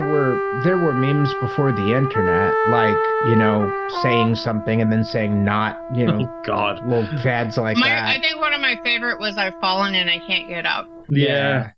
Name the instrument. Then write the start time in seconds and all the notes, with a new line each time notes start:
trombone
0.00 G4
2.13 A4
3.59 G4
3.94 F4
4.28 E4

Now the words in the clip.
were there were memes before the internet, like you know, saying something and then saying not, you know, Oh God. little fads like my, that. I think one of my favorite was I've fallen and I can't get up. Yeah.